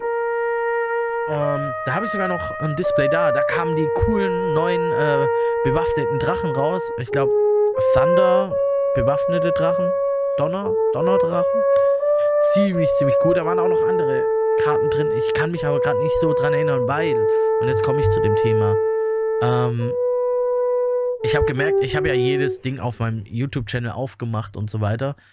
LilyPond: \new Staff \with { instrumentName = "horn" } { \time 4/4 \tempo 4 = 85 ais'2 dis''2 | d''4 ais'2.~ | ais'2 gis'4 c''4 | cis''2. a'8 b'8 |
cis''4 d''4 cis''4 a'4~ | a'2 b'2 | a'1 | b'2 a'8 g'8 fis'4 | }